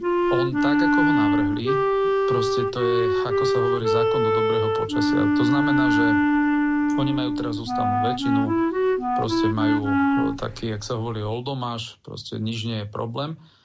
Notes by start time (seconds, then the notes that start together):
0.00 F4
0.50 D4
1.64 G4
2.72 F#4
3.27 G4
3.81 A4
4.88 D4
7.64 B3
8.18 C#4
8.45 E4
8.71 F#4
8.98 B3
9.26 E4
9.54 D4
9.80 C#4